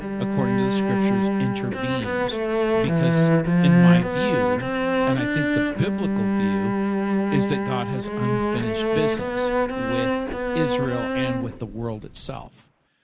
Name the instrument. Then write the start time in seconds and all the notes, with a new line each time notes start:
cello
0.00 G3
1.74 C4
2.03 B3
2.31 A3
2.87 E3
3.45 F3
4.02 B3
4.60 C4
5.16 D4
5.75 G3
8.03 G#3
8.61 A3
9.18 B3
9.69 C4
10.32 B3
10.89 C4